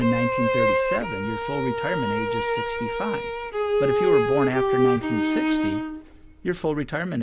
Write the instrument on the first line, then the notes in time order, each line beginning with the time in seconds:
violin
0.00 C5
1.02 A#4
3.51 G#4
4.53 G4
5.00 D#4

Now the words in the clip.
in 1937, your full retirement age is 65. But if you were born after 1960, your full retirement